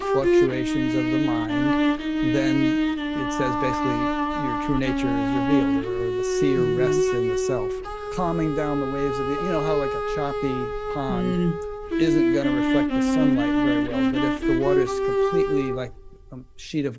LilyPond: \new Staff \with { instrumentName = "viola" } { \time 4/4 \tempo 4 = 121 g'8 f'8 dis'2 d'4 | dis'2 d'2~ | d'4.~ d'16 cis'2 fis'16~ | fis'2.~ fis'8. gis'16~ |
gis'1~ | gis'1 | e'4 d'4 c'4 d'4 | c'8 d'8 e'8 fis'8 g'2 | }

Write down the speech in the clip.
fluctuations of the mind. Then it says basically your true nature is revealed or, or the seer mm-hmm. rests in the self calming down the waves of the, you know, how like a choppy pond mm. Isn't going to reflect the sunlight very well. But if the water is completely like a sheet of